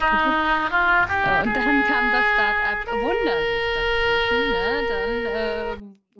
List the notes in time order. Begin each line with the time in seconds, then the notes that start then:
0.00 D#4
0.70 F4
1.08 G4
1.45 G#4
2.86 A#4